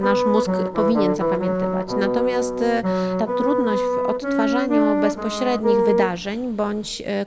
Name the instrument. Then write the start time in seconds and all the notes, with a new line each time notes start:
bassoon
0.00 B3
0.46 F#3
0.74 E3
0.93 D3
1.18 E3
1.38 F#3
1.86 B2
2.82 F#3
3.25 B3
4.21 C#4
4.68 D4
5.16 G#3
5.62 A#3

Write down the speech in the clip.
nasz mózg powinien zapamiętywać. Natomiast e, ta trudność w odtwarzaniu bezpośrednich wydarzeń bądź e,